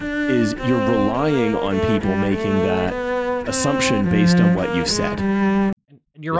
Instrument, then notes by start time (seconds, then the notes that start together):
cello
0.00 D4
0.58 C4
1.15 A#3
1.71 A3
2.03 G3
2.32 A3
2.88 B3
3.46 C4
4.04 F3
4.59 A#3
4.90 G#3
5.18 G3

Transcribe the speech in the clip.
is you're relying on people making that assumption based on what you've said. And you're yeah.